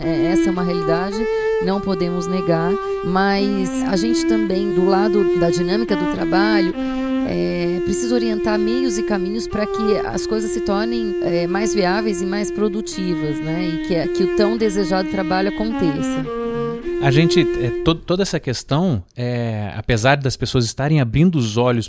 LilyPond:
\new Staff \with { instrumentName = "viola" } { \time 4/4 \tempo 4 = 107 e'4 g'4 a'4 g'4~ | g'2 c'4 e'4 | f'2~ f'8 d'8 e'4 | c'4 f'2.~ |
f'4 g'4 f'2~ | f'2. dis'4~ | dis'4 f'4 dis'2 | cis'8 c'8 ais4 f'2 | }